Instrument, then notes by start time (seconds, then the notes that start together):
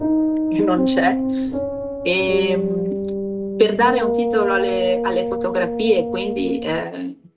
tuba
0.00 D#4
0.75 C4
1.52 C#4
2.28 G3
3.79 A#3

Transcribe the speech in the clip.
e non c'è. E, ehm, per dare un titolo alle, alle fotografie, quindi eh,